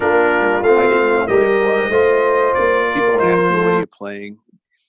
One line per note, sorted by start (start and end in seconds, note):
0.00 0.61 A#3
0.00 0.62 D4
0.00 1.24 F4
0.00 0.63 A#4
0.61 1.25 A3
0.61 1.28 C4
0.61 1.27 F5
1.26 1.89 G3
1.26 1.91 G4
1.26 1.90 A#4
1.26 2.54 D#5
1.89 2.53 A3
1.89 3.83 F4
1.89 2.86 C5
2.54 3.21 A#3
2.54 3.17 D5
2.89 3.52 A#4
3.19 3.83 F3
3.19 3.83 C5
3.52 3.83 A4